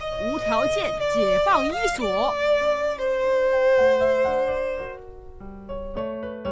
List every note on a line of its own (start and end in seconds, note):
0.00 0.99 D#5
0.99 1.49 D5
1.51 1.72 D#5
1.72 1.97 F5
2.00 2.98 D5
2.98 4.98 C5